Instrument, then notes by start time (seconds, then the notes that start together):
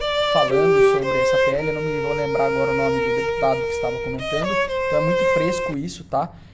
violin
0.00 D5
0.50 G4
1.02 C5
1.57 A#4
4.18 D#5
4.44 C#5
4.68 C5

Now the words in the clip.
falando sobre essa PL. Eu não me vou lembrar agora o nome do deputado que estava comentando. Então é muito fresco isso, tá?